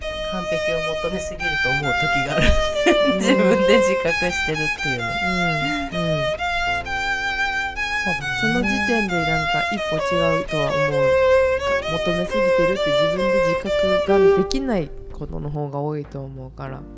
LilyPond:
\new Staff \with { instrumentName = "violin" } { \time 4/4 \tempo 4 = 132 dis''2. g''4 | f''4 dis''4 d''4 c''4~ | c''4 gis''8 g''8 gis''8 g''8 f''4~ | f''4 dis''4 f''4 g''4~ |
g''4 gis''4 fis''4 gis''4 | f''4. dis''8 cis''4 dis''8 cis''8 | c''4. cis''8 dis''4 c''4 | d''4 c''4 d''4 g'4 | }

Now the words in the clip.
完璧を求めすぎると思う時がある。ん。自分で自覚してるっていうね、うんうん。そうだよね。その時点でなんか一歩違うとは思うか求めすぎてるって自分で自覚ができないことの方が多いと思うから。